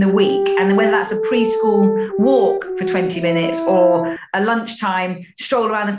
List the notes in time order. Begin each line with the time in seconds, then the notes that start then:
0.00 G4
1.06 A4
2.09 G4
2.64 F#4
3.13 E4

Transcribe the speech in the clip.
the week. And whether that's a preschool walk for 20 minutes or a lunchtime stroll around the